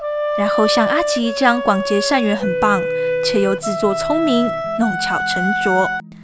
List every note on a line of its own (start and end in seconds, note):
0.00 1.20 D5
1.22 2.39 C#5
2.39 3.59 B4
3.62 4.81 E5
4.81 6.00 F#5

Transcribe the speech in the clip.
然后像阿吉这样广结善缘很棒，却又自作聪明，弄巧成拙，